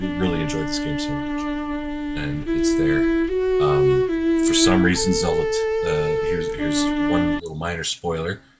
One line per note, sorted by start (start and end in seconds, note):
0.00 2.47 D4
2.47 3.28 E4
3.28 4.08 F#4
4.08 4.91 E4
4.95 6.58 A4
6.58 7.40 D4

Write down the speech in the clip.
really enjoyed this game so much. And it's there. Um, for some reason, Zelda. T- uh, here's here's one little minor spoiler.